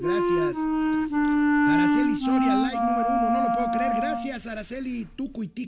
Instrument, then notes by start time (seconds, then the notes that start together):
clarinet
0.00 F4
0.51 D#4
1.09 D4
2.18 C4
2.69 A#3